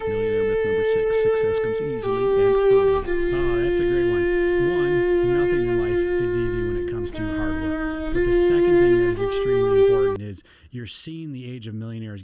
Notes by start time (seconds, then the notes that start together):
0.00 A4
2.02 G4
3.05 F4
7.13 D#4
8.14 F4
9.17 G4